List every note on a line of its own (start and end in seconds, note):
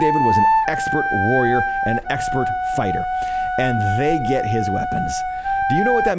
0.00 0.64 A5
0.64 2.01 G5
2.04 5.43 F#5
5.43 6.11 G5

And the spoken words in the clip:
David was an expert warrior, an expert fighter, and they get his weapons. Do you know what that